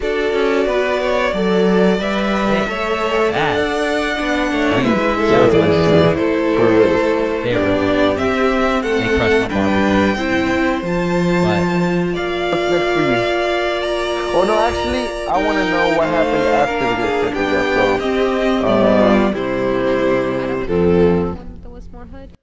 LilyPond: <<
  \new Staff \with { instrumentName = "violin" } { \time 4/4 \tempo 4 = 90 d''2. e''4~ | e''4 fis''2~ fis''16 e''8.~ | e''16 d''4 c''2 d''8.~ | d''16 e''4 fis''4 g''4.~ g''16~ |
g''16 a''2 f''4.~ f''16~ | f''8. ais''2~ ais''16 g''4 | f''2 g''4 dis''4 | d''4 c''2 a'4 | }
  \new Staff \with { instrumentName = "violin" } { \time 4/4 a'4 b'8 cis''8 d''2 | cis''4 d''4.~ d''16 cis''8 b'8 a'16~ | a'16 gis'4 a'2 g'8.~ | g'4~ g'16 a'4 b'4 c''8.~ |
c''2~ c''16 d''4.~ d''16~ | d''2. ais'4 | c''4 ais'8 gis'8 g'2~ | g'8 f'8 e'2 c'4 | }
  \new Staff \with { instrumentName = "viola" } { \time 4/4 fis'2 a'4 b'4 | a'2~ a'16 d'4 e'8.~ | e'2.~ e'16 d'8.~ | d'16 c'2 d'4 e'8.~ |
e'16 f'2.~ f'8.~ | f'2. dis'4~ | dis'4 d'2 c'4 | b4 g2 f4 | }
  \new Staff \with { instrumentName = "cello" } { \time 4/4 d'8 cis'8 b4 fis4 g4 | a4 d'4~ d'16 b8 a8 gis8.~ | gis16 e4 a2 b8.~ | b16 c'4 a4 g4 c'8.~ |
c'16 f2 ais4.~ ais16~ | ais2. dis'4 | a4 ais4 b4 c'4 | g4 c2 f,4 | }
>>